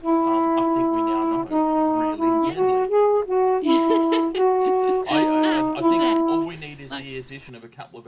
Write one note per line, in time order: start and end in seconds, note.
0.00 1.45 E4
1.47 2.16 D#4
2.16 2.52 E4
2.52 2.88 F#4
2.88 3.24 G#4
3.25 3.61 F#4
3.61 4.32 E4
4.32 5.04 F#4
5.07 5.77 D#4
5.77 6.50 E4